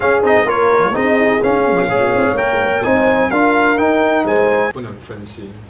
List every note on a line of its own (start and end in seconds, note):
0.00 0.23 C#4
0.00 0.46 G#4
0.00 0.23 F5
0.23 0.44 C4
0.23 0.46 D#4
0.23 0.49 D#5
0.44 0.91 A#3
0.44 0.93 F4
0.44 0.93 A#4
0.44 0.95 C#5
0.93 1.41 C4
0.93 1.40 D#4
0.93 1.89 G#4
0.93 1.42 D#5
1.42 2.13 C#4
1.42 1.89 C#4
1.42 2.37 F5
1.89 2.36 G#4
1.89 2.84 C#5
2.14 2.33 C4
2.33 2.81 A#3
2.33 2.84 A#4
2.33 2.83 G5
2.83 3.31 C4
2.83 3.31 D#4
2.83 3.30 C5
2.83 3.30 G#5
3.30 3.77 D4
3.30 3.77 F4
3.30 4.25 A#4
3.30 3.77 F5
3.77 4.71 D#4
3.77 4.24 D#4
3.77 4.25 G5
4.24 4.71 G#3
4.24 4.71 C5
4.24 4.71 G#5